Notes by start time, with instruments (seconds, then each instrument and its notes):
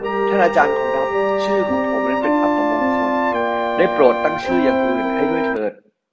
0.00 tuba G3, trombone G4, horn A#4, trumpet A#5
0.57 tuba A3, horn C5
1.09 tuba G3, horn D5
1.68 tuba C4
2.21 tuba D4, trombone F4, trumpet A5
2.78 tuba C4
3.31 tuba A#3, trumpet G5
4.42 tuba C4, trombone E4, horn C5
5.01 horn A#4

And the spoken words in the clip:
ท่านอาจารย์ของรับชื่อของผมนั้นเป็นอัปมงคลได้โปรดตั้งชื่ออย่างอื่นให้ด้วยเถิด